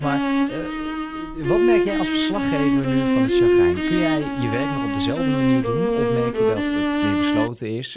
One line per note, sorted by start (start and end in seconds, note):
0.02 0.48 C#4
0.48 1.42 D#4
1.44 1.86 F4
1.86 2.33 D#4
2.34 2.81 C#4
2.83 3.28 C4
3.28 3.75 F4
3.76 4.20 D#4
4.20 5.14 C#4
5.15 5.62 C4
5.63 6.33 A#3
6.34 6.56 A3
6.56 7.48 D4